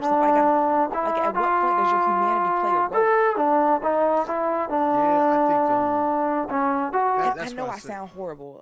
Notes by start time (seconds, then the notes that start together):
0.00 D4
0.93 E4
1.34 F4
2.93 A4
3.36 D4
3.83 D#4
4.27 E4
4.69 D4
6.49 C#4
6.92 F#4